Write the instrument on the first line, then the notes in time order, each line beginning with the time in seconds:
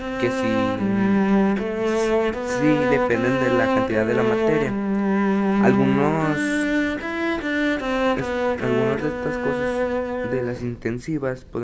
cello
0.00 C4
0.78 G3
1.58 A3
2.33 B3
3.12 C4
3.91 A3
4.66 G3
6.20 D4
7.01 E4
7.41 D4
7.80 C4
8.19 B3
8.59 A3
8.99 B3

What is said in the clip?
que sí, sí dependen de la cantidad de la materia. Algunos algunas de estas cosas de las intensivas